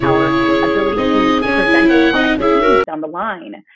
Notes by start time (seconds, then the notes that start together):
0.00 C#3 E4 G#4 C#5
0.47 C#4
0.96 C4 D#4 D#5
1.41 C#4 G#5
1.66 E4
1.88 A#3 C#5 F#5
2.12 C4 D#4 D#5
2.37 C#4 E4 G#4 E5
2.61 F#4 A#4